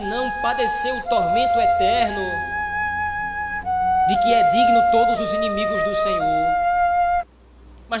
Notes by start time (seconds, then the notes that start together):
0.00 G#5
1.04 F5
2.07 G#5
3.63 F#5
4.15 F5
5.15 D#5
6.19 F5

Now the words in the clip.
não padecer o tormento eterno de que é digno todos os inimigos do Senhor. Mas